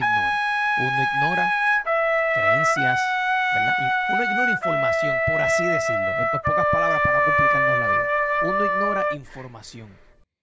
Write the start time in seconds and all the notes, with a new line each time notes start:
0.00 G#5
1.85 E5
2.76 F#5
4.61 E5
6.43 D5